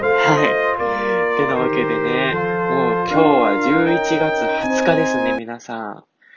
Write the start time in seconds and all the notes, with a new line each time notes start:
0.00 A3 F4 C5 F5
0.37 D#5
0.77 A#3 A#4 D5
1.55 D#3 G4 C5
2.30 F3 F4 A4
3.08 D4 A#4 F5
3.83 C#4 D#4 G5
4.62 C4 C5 G#5